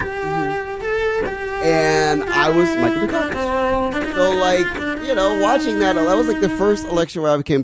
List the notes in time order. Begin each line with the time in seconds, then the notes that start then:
0.00 G4
0.81 A4
1.26 G4
2.27 F4
2.45 E4
3.11 D4
3.32 C4
3.92 D4
4.03 D#4
4.12 D4
4.34 D#4
4.55 F4
4.78 D4
4.97 D#4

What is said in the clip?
hmm And I was Michael Dukakis. So like, you know, watching that that was like the first election where I became